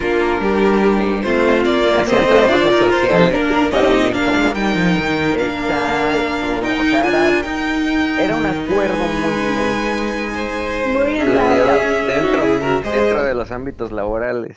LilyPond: <<
  \new Staff \with { instrumentName = "violin" } { \time 4/4 \tempo 4 = 145 ais'2. c''4 | d''4 dis''4 d''4 c''4 | ais'4 dis''4 f''4 g''4~ | g''4 f''2. |
g''4 gis''4 g''2~ | g''4 gis''2.~ | gis''2. e''4~ | e''2. dis''4 | }
  \new Staff \with { instrumentName = "violin" } { \time 4/4 f'4 g'2 f'4~ | f'4 c''4. ais'4 a'8 | ais'4 g'4 ais'2~ | ais'1~ |
ais'1~ | ais'4 b'2.~ | b'4 c''2 gis'4~ | gis'4. fis'8 gis'8 ais'8 c''4 | }
  \new Staff \with { instrumentName = "viola" } { \time 4/4 d'2. c'4~ | c'8 ais4 a8 f'4. dis'8 | d'4 dis'4 d'4 dis'4~ | dis'4 d'2. |
dis'4 f'4 dis'2~ | dis'1~ | dis'2. cis'4~ | cis'4. dis'8 e'8 fis'8 gis'4 | }
  \new Staff \with { instrumentName = "cello" } { \time 4/4 ais4 g2 a4 | ais4 c'4 d'8 dis'8 f'8 f8 | ais4 c'4 ais8 gis8 g8 f8 | dis4 ais2. |
dis'4 d'4 dis'2 | dis4 gis2.~ | gis2. cis'4~ | cis'2 cis4 gis4 | }
>>